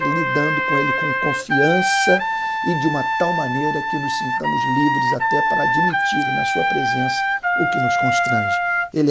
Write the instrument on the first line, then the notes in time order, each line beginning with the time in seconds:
trumpet
0.00 C5
1.49 G5
2.19 A5
4.42 A#5
5.19 A5
5.92 G5
7.42 F5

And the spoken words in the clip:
lidando com Ele com confiança e de uma tal maneira que nos sintamos livres até para admitir na Sua presença o que nos constrange. Ele